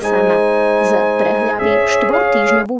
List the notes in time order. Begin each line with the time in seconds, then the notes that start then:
0.00 G#3 D#4 C5 G#5
1.58 C#4 G#4 C#5 E5
2.12 F5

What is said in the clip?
sama z prehľavy štvortýžňovú